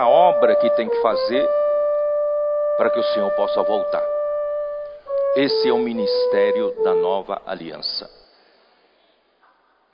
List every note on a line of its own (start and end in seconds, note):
0.00 0.86 D5
0.86 1.08 A#4
1.09 1.31 C5
1.31 5.03 D5
5.06 5.46 C#5
5.46 5.90 A4
5.94 6.76 B4
6.76 7.20 A4